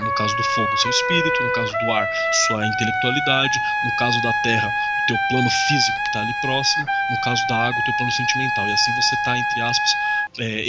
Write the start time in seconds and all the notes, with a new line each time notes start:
0.00 C#5
0.84 B4
1.72 E5
2.60 F#5
3.42 G#5
5.12 G5
5.97 G#5
6.86 G5
7.70 G#5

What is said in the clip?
no caso do fogo, seu espírito, no caso do ar, sua intelectualidade, no caso da terra, o teu plano físico que está ali próximo, no caso da água, o teu plano sentimental. E assim você está, entre aspas, é,